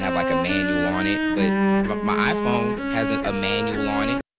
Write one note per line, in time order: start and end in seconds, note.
0.00 0.47 C4
0.47 0.93 D4
0.93 1.37 D#4
1.37 1.84 G3
1.86 2.77 G#3
2.77 3.24 C#4
3.27 3.74 A#3
3.75 4.21 C#4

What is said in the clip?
have like a manual on it, but my, my iPhone has a, a manual on it